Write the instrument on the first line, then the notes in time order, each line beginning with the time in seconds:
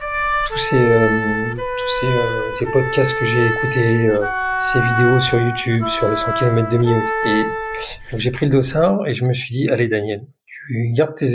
oboe
0.00 D5
0.50 A4
1.57 B4
2.64 A4
4.20 F#4
5.79 E4
6.84 A4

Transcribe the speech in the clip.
tous ces euh, tous ces, euh, ces, podcasts que j'ai écoutés, ces vidéos sur YouTube sur les 100 km de Millau. Et donc j'ai pris le dossard et je me suis dit, allez Daniel, tu gardes tes